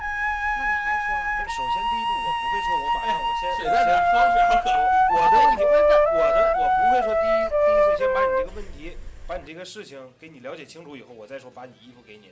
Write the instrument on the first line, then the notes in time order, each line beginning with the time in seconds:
flute
0.00 G#5
1.46 A#5
3.64 F5
4.61 F#5
5.08 A5
5.57 D5
6.05 E5
6.54 F#5
7.01 E5
7.50 D5
7.99 C5